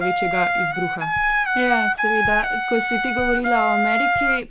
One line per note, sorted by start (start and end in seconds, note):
0.00 0.72 F5
0.72 0.97 F#5
0.99 1.46 G#5
1.46 1.95 F#5
1.97 2.43 G#5
2.43 3.41 F#5
3.43 4.41 F5